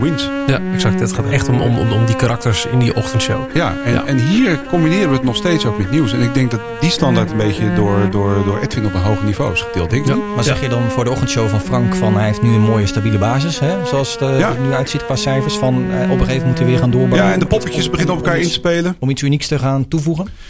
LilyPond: \new Staff \with { instrumentName = "cello" } { \time 4/4 \tempo 4 = 103 cis'4 fis4 cis4 c'4 | ais4 c'4 cis'4 dis'8 cis'8 | c'4 gis4 cis'4 ais4 | f8 dis8 f8 fis8 gis4 cis'4 |
ais4 gis4 c'4 cis'4 | fis4 gis4 cis'4~ cis'16 b8. | ais4 b8 ais8 gis4 fis4 | e4 fis4 b,2 | }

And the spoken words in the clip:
Wins. Ja, exact. Het gaat echt om, om, om, om die karakters in die ochtendshow. Ja, en, Ja. en hier combineren we het nog steeds ook met nieuws. En ik denk dat die standaard een beetje door, door, door Edwin op een hoger niveau is gedeeld. Denk je niet? Maar zeg je dan voor de ochtendshow van Frank van hij heeft nu een mooie stabiele basis, hè? zoals het eh, Ja. er nu uitziet qua cijfers. Van eh, op een gegeven moment moet hij weer gaan doorbouwen. Ja, en de poppetjes beginnen op elkaar in te spelen. Om iets unieks te gaan toevoegen.